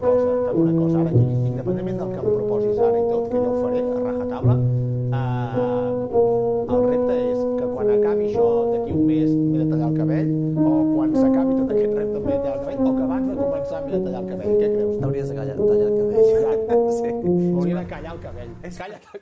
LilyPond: \new Staff \with { instrumentName = "tuba" } { \time 4/4 \tempo 4 = 108 b4 e4 b,4 fis4 | gis4 ais4 b2 | b,2 b4 ais4 | b2 gis4 ais4 |
dis2. dis'4 | c'4 gis4 cis'4 c'4 | cis'4 fis4 gis4 cis4 | gis4 a4 ais4 f4 | }